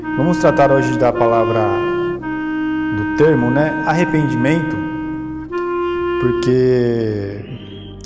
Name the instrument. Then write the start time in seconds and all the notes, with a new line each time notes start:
clarinet
0.00 D#4
1.12 F4
2.19 D#4
5.49 F4